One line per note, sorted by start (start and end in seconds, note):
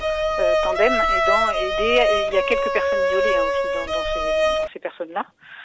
0.00 0.75 D#5
0.75 1.52 E5
1.52 2.30 D#5
2.31 3.87 C#5
3.87 4.65 D#5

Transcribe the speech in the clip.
Euh, tandem aidant aider. Il y a quelques personnes isolées hein, aussi dans, ces dans, ces personnes là